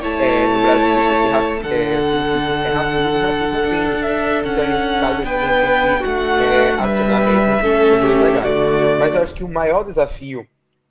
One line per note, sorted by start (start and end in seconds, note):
0.00 1.63 A3
0.00 1.60 E4
0.00 1.60 C#5
0.00 1.63 A5
1.60 3.63 D3
1.60 7.60 D4
1.60 5.22 A4
1.60 4.02 F#5
3.64 4.44 D4
4.02 4.42 E5
4.44 5.23 C#4
4.44 5.24 F#5
5.23 6.03 B3
5.23 5.99 B4
5.23 6.03 G5
5.99 6.78 A3
5.99 6.79 F#4
5.99 6.82 F#5
6.78 7.58 G3
6.78 7.62 B4
6.78 8.42 E5
7.62 8.42 A3
7.62 8.42 C#4
7.62 8.01 A4
8.01 8.41 G4
8.42 9.24 D3
8.42 9.22 A3
8.42 9.22 F#4
8.42 9.24 D5